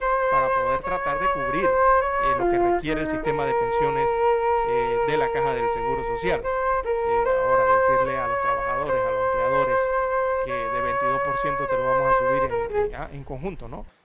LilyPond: \new Staff \with { instrumentName = "flute" } { \time 4/4 \tempo 4 = 149 c''2 cis''2 | c''4 cis''4 f'4 dis'4 | ais'1~ | ais'1 |
c''4 ais'4 c''2 | cis''2 c''2~ | c''2 cis''2~ | cis''4 c''2 ais'8 gis'8 | }